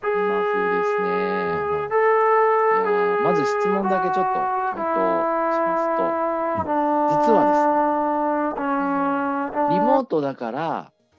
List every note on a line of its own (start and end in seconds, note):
0.03 1.90 G#4
1.90 2.85 A4
2.85 3.80 G#4
3.83 4.76 F#4
4.76 6.65 E4
6.65 8.55 D4
8.57 9.52 C#4
9.53 10.00 D4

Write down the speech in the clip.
今風ですね。うんうんいやーまず質問だけちょっと回答しますと、うん実はですね、あの、リモートだから、